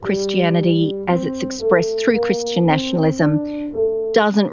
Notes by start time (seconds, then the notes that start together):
0.02 G3
1.08 C4
1.60 A3
2.13 A#3
2.67 C4
3.18 D4
3.73 A3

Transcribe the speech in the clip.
Christianity as it's expressed through Christian nationalism doesn't